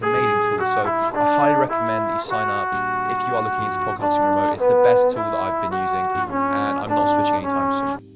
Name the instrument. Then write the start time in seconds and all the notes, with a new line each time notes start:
trombone
0.02 G#4
0.59 F#4
0.85 E4
1.14 D4
1.69 E4
2.30 F#4
4.00 D4
4.58 B3
5.15 E4
5.71 F#4
6.29 C#4
6.88 D4
7.42 C#4